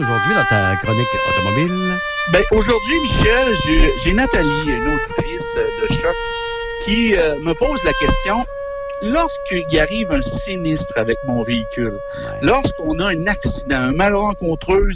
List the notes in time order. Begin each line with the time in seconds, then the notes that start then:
0.00 G4
0.84 C5
1.67 D5
2.52 C5
4.24 A#4
4.65 A4
5.09 A#4
7.63 C5
8.45 C#5